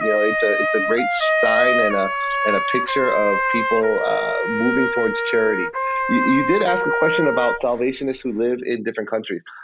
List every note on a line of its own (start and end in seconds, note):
0.00 0.95 D#5
0.96 1.20 F5
1.20 1.90 D#5
1.90 2.85 C#5
2.87 3.82 C5
3.82 5.73 A#4
5.74 6.66 C5
6.66 7.61 A#4